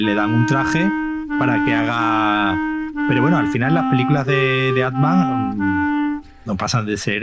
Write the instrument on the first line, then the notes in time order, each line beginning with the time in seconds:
clarinet
0.00 D#4
1.26 D4
1.93 D#4
2.92 D4
3.58 C4
4.25 G4
4.89 C4
5.56 D4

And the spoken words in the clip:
le dan un traje para que haga... Pero bueno, al final las películas de, de Atman mm, no pasan de ser